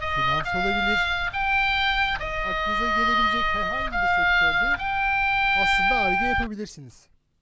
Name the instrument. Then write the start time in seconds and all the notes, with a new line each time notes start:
oboe
0.00 D#5
0.44 F5
1.32 G5
2.19 D#5
3.92 F5
4.78 G5